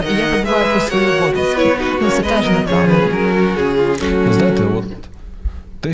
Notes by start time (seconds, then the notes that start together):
0.00 D#3 A#4 D#5 F#5
0.43 G#3 G#4 B4 E5
0.88 A#3 F#4 C#5 F#5
1.34 B3 B4 D#5
1.56 E4 C#5
1.76 D#4 F#4 B4
1.99 A#3 C#4 C#5
2.21 G#3 B3 B4 D#5
2.42 F#3 A#4
2.65 F3 C#4 G#4 C#5
2.87 B4
3.11 F#3 A#4
3.35 F#4
3.55 C#3 G#4
3.77 F4
3.98 F#3 A3 C#4 F#4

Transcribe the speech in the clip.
і я забуваю про свої обов'язки. Ну це теж неправильно. Ви знаєте, от те,